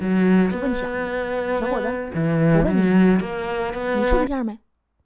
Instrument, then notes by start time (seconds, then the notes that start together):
cello
0.00 F#3
0.51 B3
2.14 E3
2.66 F#3
3.20 A#3
3.73 B3